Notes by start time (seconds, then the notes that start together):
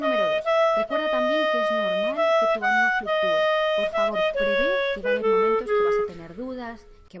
0.00 D#5
0.44 E5
0.88 D#5
2.15 E5
2.60 F#5
3.04 D#5
3.92 E5
4.12 D#5
4.34 C#5
5.03 B4
5.20 A4
5.65 G#4